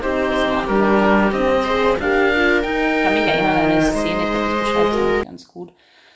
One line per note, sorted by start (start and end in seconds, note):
0.00 0.68 C4
0.00 0.65 D#4
0.00 1.64 G4
0.00 0.67 C5
0.67 1.31 G3
0.67 1.33 D4
0.67 1.32 A#4
1.31 1.97 C4
1.31 1.65 C4
1.31 1.97 D#5
1.64 1.99 G#4
1.64 1.96 C5
1.99 2.64 D4
1.99 2.34 G4
1.99 3.94 A#4
1.99 2.62 F5
2.35 2.63 F4
2.62 4.59 D#4
2.62 3.27 D#4
2.62 3.92 G5
3.27 3.93 D#3
3.93 5.23 G#3
3.93 4.91 C5
3.93 5.23 D#5
4.61 4.92 G#4
4.91 5.23 F#4
4.91 5.23 A#4